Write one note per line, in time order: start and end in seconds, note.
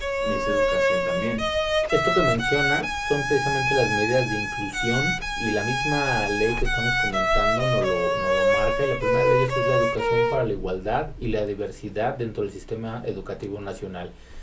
0.00 1.38 C#5
1.38 1.85 D#5
1.89 2.37 E5
2.39 2.82 F#5
2.82 4.72 G#5
4.72 5.20 F#5
5.21 6.64 G#5
6.64 7.12 F#5
7.13 7.59 E5
7.59 7.83 D#5
7.83 9.00 C#5
9.00 9.48 B4
9.49 9.97 C#5
9.97 10.45 A#4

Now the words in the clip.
es educación también. Esto que mencionas son precisamente las medidas de inclusión y la misma ley que estamos comentando nos lo, nos lo marca y la primera de ellas es la educación para la igualdad y la diversidad dentro del sistema educativo nacional.